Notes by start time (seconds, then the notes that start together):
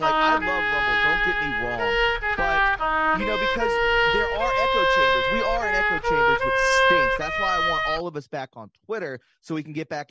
0.01 D#4
0.40 G#4
1.78 A#4
2.22 G#4
2.37 G4
2.79 D#4
3.19 C5
3.58 A#4
4.39 C5
5.60 G#4
6.03 A#4
6.39 C5
7.19 D#5